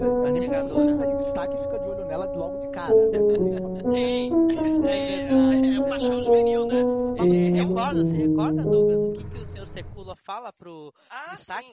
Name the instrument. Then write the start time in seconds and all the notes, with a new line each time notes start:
tuba
0.00 B3
0.46 C#4
0.74 D4
0.96 C#4
2.88 A3
3.13 G#3
3.38 F#3
3.84 B3
4.31 E4
4.56 D#4
4.81 C#4
5.28 C4
5.76 C#4
6.00 B3
6.25 A#3
6.70 B3
7.19 F3
7.67 F#3
7.91 E3
8.14 D#3
8.64 G#3